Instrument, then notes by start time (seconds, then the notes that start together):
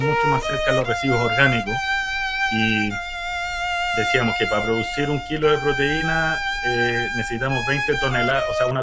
violin
0.00 A#4
0.42 D#5
0.84 F5
1.66 G5
2.90 F5
5.42 G5
7.48 G#5
7.91 G5
8.11 F5
8.34 D#5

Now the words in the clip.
mucho más cerca de los residuos orgánicos. Y decíamos que para producir un kilo de proteína eh, necesitamos 20 toneladas, o sea, una